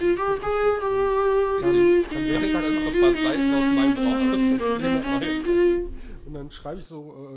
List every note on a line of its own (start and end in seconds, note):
0.00 0.17 F4
0.17 0.38 G4
0.42 0.80 G#4
0.80 1.62 G4
1.62 2.04 F4
2.11 2.93 D#4
2.93 3.14 F4
3.14 3.33 D#4
3.33 3.95 C#4
3.95 4.58 C4
4.59 4.80 A#3
4.80 5.01 C4
5.02 5.22 C#4
5.22 5.43 D#4
5.45 5.86 F4